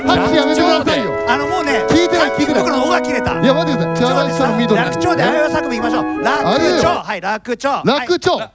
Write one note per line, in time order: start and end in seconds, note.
0.00 0.82 C4
0.00 0.85 D#4
0.00 0.83 A4
0.00 0.82 F#5
0.82 1.65 C#4
0.82 2.48 E4
0.82 1.67 G#4
0.82 1.68 E5
1.66 2.48 A3
1.66 2.47 C#5
1.66 3.31 F#5
2.47 3.30 B3
2.47 3.30 D#4
2.47 6.16 B4
3.30 4.94 E3
3.30 5.75 E4
3.30 6.98 G#5
4.94 5.76 E4
5.75 6.16 D#4
5.75 6.15 F#4
6.15 6.57 C#4
6.15 6.98 G#4
6.15 6.57 E5
6.57 6.98 B3
6.57 6.98 D#5